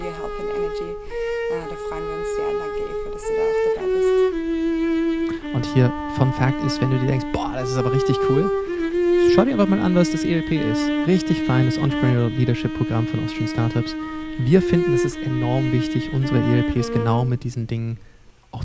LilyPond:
\new Staff \with { instrumentName = "viola" } { \time 4/4 \tempo 4 = 111 gis'2 ais'4 gis'4~ | gis'2 a'4 fis'4 | e'2 d'2~ | d'2 g'2 |
f'16 e'16 f'4 dis'2 d'8~ | d'8 dis'4. d'8 dis'4.~ | dis'2. f'4 | dis'2 d'4 ais4 | }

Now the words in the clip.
Your Health and Energy. Äh, da freuen wir uns sehr. Danke, Eva, dass du da auch dabei bist. Und hier, Fun Fact ist, wenn du dir denkst, boah, das ist aber richtig cool, schau dir einfach mal an, was das ELP ist. Richtig feines Entrepreneurial Leadership Programm von Austrian Startups. Wir finden, es ist enorm wichtig, unsere ELPs genau mit diesen Dingen auch